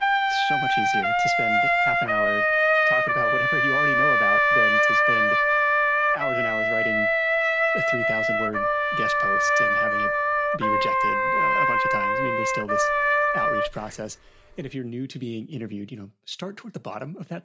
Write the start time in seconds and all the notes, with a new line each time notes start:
0.00 G5
1.03 F5
2.07 D#5
3.08 D5
6.19 E5
8.53 D5
10.60 C5
12.67 D5